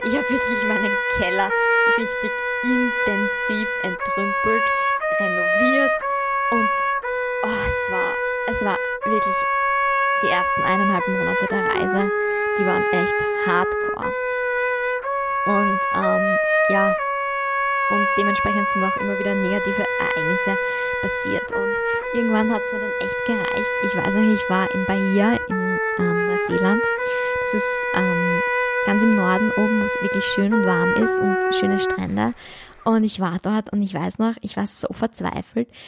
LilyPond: \new Staff \with { instrumentName = "trumpet" } { \time 4/4 \tempo 4 = 60 b'4. ais'8 b'2 | cis''4 dis''4 cis''4 b'4~ | b'4 cis''2 b'8 a'16 fis'16 | gis'2 b'4 cis''4 |
dis''4 cis''2 b'4~ | b'4. ais'8 b'2~ | b'4. a'8 gis'8 ais'8 b'4~ | b'2~ b'8 ais'8 fis'4 | }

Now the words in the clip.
Ich habe wirklich meinen Keller richtig intensiv entrümpelt, renoviert und oh, es war es war wirklich die ersten eineinhalb Monate der Reise, die waren echt hardcore. Und ähm, ja, und dementsprechend sind mir auch immer wieder negative Ereignisse passiert. Und irgendwann hat es mir dann echt gereicht. Ich weiß noch, ich war in Bahia in ähm, Neuseeland. Das ist ähm, ganz im Norden oben, wo es wirklich schön und warm ist und schöne Strände. Und ich war dort und ich weiß noch, ich war so verzweifelt,